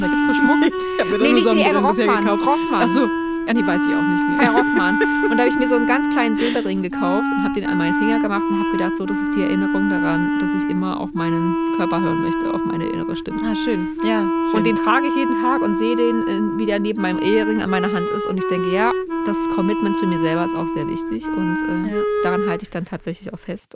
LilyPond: \new Staff \with { instrumentName = "clarinet" } { \time 4/4 \tempo 4 = 85 d'4 fis'2 e'4~ | e'4 d'2.~ | d'4.~ d'16 cis'4 d'4 e'16~ | e'8. d'2. e'16~ |
e'2~ e'8. dis'4 e'16~ | e'1 | dis'4 gis'4 fis'4 e'4~ | e'2 dis'4 gis'4 | }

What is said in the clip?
Da gibt es so Schmuck. nee, nee nicht DM, Rossmann. Rossmann. Ach so. Ja, nee, weiß ich auch nicht. Nee. Bei Rossmann. Und da habe ich mir so einen ganz kleinen Silberring gekauft und habe den an meinen Finger gemacht und habe gedacht, so, das ist die Erinnerung daran, dass ich immer auf meinen Körper hören möchte, auf meine innere Stimme. Ah, schön. Ja. Schön. Und den trage ich jeden Tag und sehe den, wie der neben meinem Ehering an meiner Hand ist. Und ich denke, ja, das Commitment zu mir selber ist auch sehr wichtig. Und äh, ja. daran halte ich dann tatsächlich auch fest.